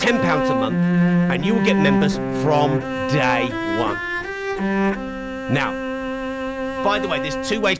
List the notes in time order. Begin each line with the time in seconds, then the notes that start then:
0.00 C4
0.69 F3
1.41 G3
2.13 C3
2.81 C4
3.50 E4
3.90 F4
4.24 G4
4.58 G3
4.94 C4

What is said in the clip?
£10 a month and you will get members from day one. Now, by the way, there's two ways